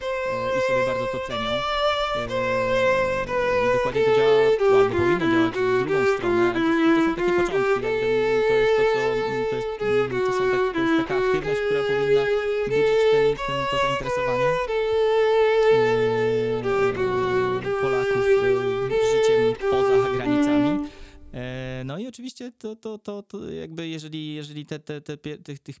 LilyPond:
\new Staff \with { instrumentName = "violin" } { \time 4/4 \tempo 4 = 92 c''2 d''4. c''8~ | c''4 b'4 a'4 g'8 f'8 | e'8 fis'8 g'8 f'8 e'4 f'8 g'8 | a'2. gis'8 fis'8~ |
fis'8 e'8 fis'8 gis'2 a'8~ | a'8 cis''4 b'4 a'4.~ | a'4. g'8 fis'4 g'4~ | g'4 a'4 g'4 d'4 | }